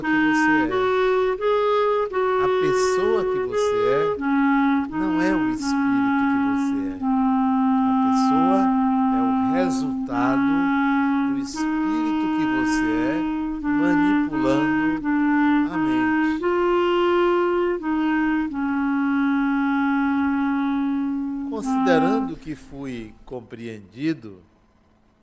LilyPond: \new Staff \with { instrumentName = "clarinet" } { \time 4/4 \tempo 4 = 86 dis'4 fis'4 gis'4 fis'4~ | fis'4 gis'4 cis'4 dis'4 | cis'2 c'2~ | c'2~ c'8 cis'4.~ |
cis'8 dis'2. d'8~ | d'8 dis'4 d'4 dis'4 f'8~ | f'4. dis'4 cis'4.~ | cis'2. c'4 | }